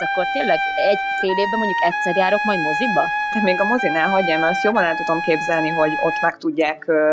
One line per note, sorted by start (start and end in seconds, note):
0.00 1.26 G5
1.27 1.90 A#5
1.90 3.78 G#5
3.78 4.73 G5
4.74 6.32 G#5